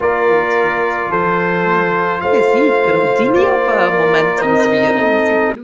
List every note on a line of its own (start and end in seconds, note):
0.00 1.10 A#3
0.00 4.44 F4
0.00 1.10 A#4
0.00 1.11 D5
1.10 2.21 F3
1.10 2.21 A4
1.10 2.20 C5
2.20 3.33 A3
2.20 3.89 C5
2.20 3.31 F5
3.34 4.42 A#3
3.34 4.41 D5
3.89 4.98 A#4
4.41 5.53 C4
4.41 5.55 D#4
4.41 5.52 D#5
4.98 5.53 A4